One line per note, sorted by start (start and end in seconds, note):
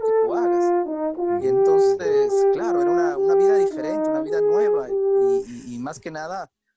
0.00 0.28 A4
0.28 0.85 F4
0.85 1.14 D#4
1.17 1.40 F4
1.40 1.97 G4
2.01 2.28 G#4
2.28 2.56 G4
2.56 3.14 F4
3.14 3.70 G4
3.70 4.25 D#4
4.25 4.83 G#4
4.87 5.44 G4